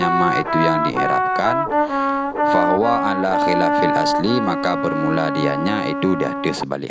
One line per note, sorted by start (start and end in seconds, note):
0.00 0.45 F#4
0.46 0.93 E4
0.96 1.43 F#4
1.43 1.66 E4
1.69 1.87 D4
1.87 2.35 C#4
2.36 2.81 D4
2.81 3.28 C#4
3.31 4.24 D4
4.24 6.60 C#4